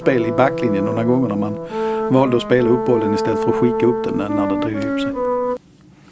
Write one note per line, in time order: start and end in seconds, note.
0.00 1.68 E3
1.68 2.11 A3
2.11 2.54 G#3
2.58 4.26 A3
4.26 4.69 D4
4.72 5.13 C#4
5.13 5.56 B3